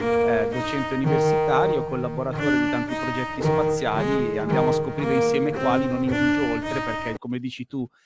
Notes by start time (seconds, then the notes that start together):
0.00 A#3
0.52 D#4
1.04 D#3
2.38 D4
2.88 D#4
3.43 D#3
3.97 G#3
4.50 D#3
5.02 A#3
5.56 C4
6.11 D4
6.62 D#4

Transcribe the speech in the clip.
eh, docente universitario, collaboratore di tanti progetti spaziali e andiamo a scoprire insieme quali, non indugio oltre perché come dici tu